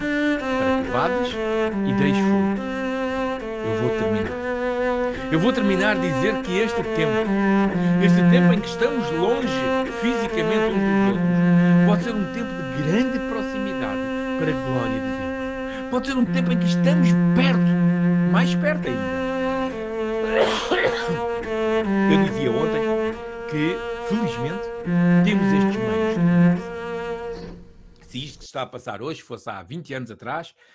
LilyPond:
\new Staff \with { instrumentName = "cello" } { \time 4/4 \tempo 4 = 70 d'8 c'8 b8 a8 g4 c'4 | a4 b4 c'4. ais8 | a8 g8 f4 ais4 c'8 ais8 | a8 g8 f4 c'2~ |
c'2. f4~ | f2 c'4 a4 | ais4 a8 g8 a4 ais4~ | ais4 f8 g8 a8 f8 ais4 | }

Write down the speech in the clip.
Para que vades e deis fruto. Eu vou terminar. Eu vou terminar dizer que este tempo este tempo em que estamos longe fisicamente uns dos outros pode ser um tempo de grande proximidade para a glória de Deus. Pode ser um tempo em que estamos perto, mais perto ainda. Eu dizia ontem que, felizmente, temos estes meios de comunicação. Se isto que está a passar hoje fosse há 20 anos atrás,